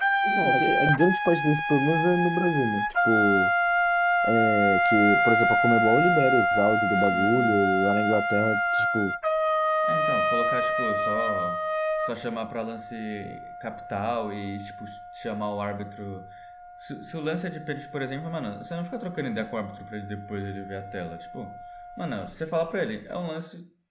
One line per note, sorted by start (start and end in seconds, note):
0.00 0.97 G5
0.98 2.92 G#5
2.94 9.22 F5
9.22 12.13 D#5
12.13 22.29 F5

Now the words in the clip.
Não, que a grande parte desses problemas é no Brasil, né? Tipo, é, que, por exemplo, a Comebol libera os áudios do bagulho, lá na Inglaterra, tipo, É, então, colocar, tipo, só, só chamar pra lance capital e, tipo, chamar o árbitro. Se, se o lance é de pênalti, por exemplo, mano, você não fica trocando ideia com o árbitro pra ele depois ele ver a tela. Tipo, mano, você fala pra ele, é um lance